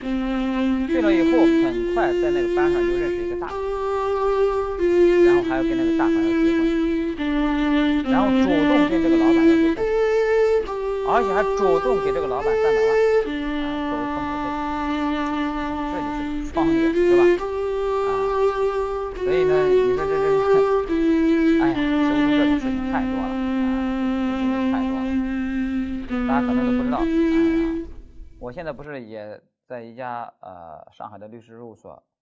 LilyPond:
\new Staff \with { instrumentName = "viola" } { \time 4/4 \tempo 4 = 69 c'4 e'4 f'2 | g'4. f'8. e'4.~ e'16~ | e'16 d'4 c'8 d'8 e'4 a'8.~ | a'16 g'2 a'4 d'8.~ |
d'2. e'8 f'8 | g'2 fis'4 g'4 | e'4 d'4 c'2~ | c'2 b4 e'4 | }